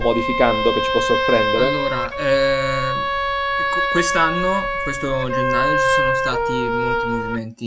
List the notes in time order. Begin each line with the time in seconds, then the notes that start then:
0.00 C5
2.10 C#5
5.29 C5
6.32 A#4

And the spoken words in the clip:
modificando, che ci può sorprendere? Allora, eh, quest'anno, questo gennaio, ci sono stati molti movimenti